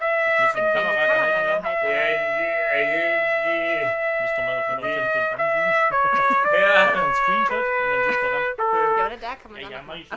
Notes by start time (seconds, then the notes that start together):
0.00 E5
0.54 D#5
1.63 E5
4.82 D#5
5.38 E5
5.91 C#5
6.44 D5
6.95 C#5
7.49 B4
8.58 A4